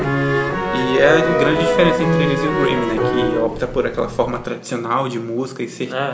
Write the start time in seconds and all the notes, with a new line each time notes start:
0.00 C#3 F4 G#4 C#5
0.51 F#3 F#4 A#4
1.00 B3 B4 D#5
1.27 A#3
1.53 G#3 B3 E5
1.74 F#3 D#5
1.99 E3 G#4 C#5
2.46 F#3 F#4 A#4
2.76 E4
2.94 B2 D#4 F#4 B4